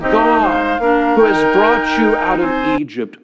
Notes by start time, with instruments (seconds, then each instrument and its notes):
0.00 bassoon C4, clarinet D#4, oboe G4, flute D#5
0.21 bassoon A#3
0.39 bassoon G#3, oboe C5, flute F5
0.78 bassoon A#3, clarinet D4, oboe A#4
1.18 bassoon D#3, clarinet D#4, flute G5
1.99 bassoon D#4
2.40 bassoon C4, oboe C5, flute G#5